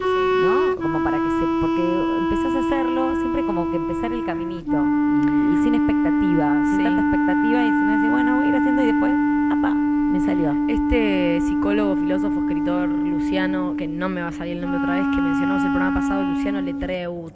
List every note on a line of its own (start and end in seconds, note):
0.00 0.76 F#4
0.77 4.62 E4
4.64 14.60 D4
14.60 16.91 C#4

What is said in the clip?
Sí. ¿No? Como para que se... Porque empezás a hacerlo siempre como que empezar el caminito y, y sin expectativa, sin tanta expectativa y sin decir, bueno, voy a ir haciendo y después, ¡apa! Me salió. Este psicólogo, filósofo, escritor Luciano, que no me va a salir el nombre otra vez, que mencionamos el programa pasado, Luciano Letreu.